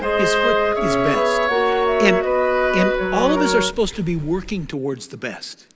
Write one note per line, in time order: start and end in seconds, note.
0.00 0.74 G#3
0.00 1.49 G#4
0.00 0.75 C5
0.00 0.75 D#5
0.75 1.12 C#4
0.75 2.23 C#5
0.75 1.48 E5
1.12 1.49 B3
1.48 2.23 A#3
1.48 3.72 F#4
1.48 1.85 F#5
1.86 2.22 E5
2.22 2.97 B3
2.22 3.35 B4
2.22 2.96 D#5
2.97 3.73 F#3
2.97 3.71 C#5
3.35 3.72 A#4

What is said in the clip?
is what is best. And, and all of us are supposed to be working towards the best.